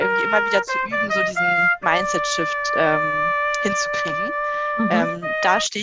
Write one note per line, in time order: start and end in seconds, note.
0.00 0.67 A#4
0.68 0.90 C5
0.91 1.09 D5
1.09 1.31 D#5
1.35 1.79 F5
1.82 5.21 D5
5.21 5.66 D#5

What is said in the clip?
irgendwie immer wieder zu üben, so diesen Mindset-Shift ähm, hinzukriegen. Mhm. Ähm, da stehe